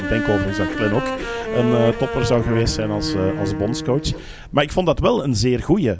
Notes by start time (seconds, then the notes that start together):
0.00 D4
0.48 D#4
0.73 D4
0.95 C4
1.21 A#3
1.45 A3
1.93 A#3
2.40 A#2
2.66 D#3